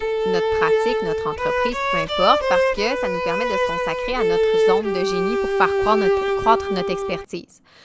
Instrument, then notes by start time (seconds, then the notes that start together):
violin
0.00 A4
1.37 B4
1.71 C#5
2.08 D5
2.40 C5
2.76 B4
4.16 A4
4.83 G4